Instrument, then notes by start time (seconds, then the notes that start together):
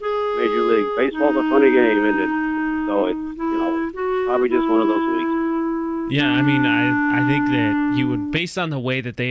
clarinet
0.00 G#4
1.10 D#4
3.35 E4
3.93 F#4
4.47 E4
6.15 D4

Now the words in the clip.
Major League, baseball's a funny game, and so it's you know probably just one of those weeks. Yeah, I mean, I I think that you would, based on the way that they